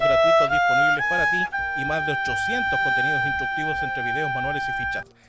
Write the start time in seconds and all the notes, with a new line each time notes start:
0.00 E5
0.49 F5
0.98 G#5
1.51 G5